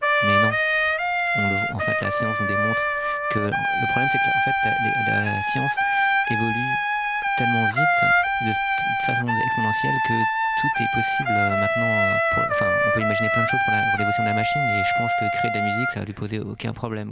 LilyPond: \new Staff \with { instrumentName = "trumpet" } { \time 4/4 \tempo 4 = 120 d''4 dis''4 f''4. dis''8 | d''2. g''4~ | g''2~ g''8 gis''4 g''8~ | g''8 gis''2 g''4 f''8~ |
f''8 g''2 a''4.~ | a''4. g''4 f''8 e''4~ | e''4 d''4 e''4 g''4 | f''1 | }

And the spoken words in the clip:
Mais non. On le, voit- en fait, la science nous démontre que le problème c'est que la- en fait la, science évolue tellement vite, de, de façon exponentielle que tout est possible euh, maintenant. euh, Pour, enfin, on peut imaginer plein de choses pour l'évolution de la machine et je pense que créer de la musique, ça va lui poser aucun problème,